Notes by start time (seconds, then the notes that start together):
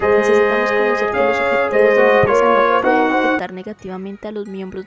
0.00 G#3 G#4 C5 D#5
1.12 C#4 C#5 F5
1.70 G#3 C5 D#5
1.97 F#4
2.26 A#3 F4 C#5
2.68 C5
2.82 D#4 F#4 A#4 F#5
3.10 C5